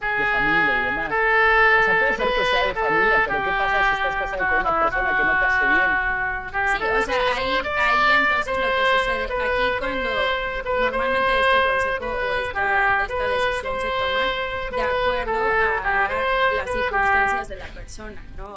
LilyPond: \new Staff \with { instrumentName = "oboe" } { \time 4/4 \tempo 4 = 110 gis'2 a'2 | b'4 a'4 g'2 | fis'8 e'8 fis'2. | g'8 a'8 b'8 c''8 d''4. c''8~ |
c''4 b'4 c''4. b'8 | c''2 b'4 g'4 | b'4 c''2 b'4 | a'4 g'8 c''4 b'8 g'4 | }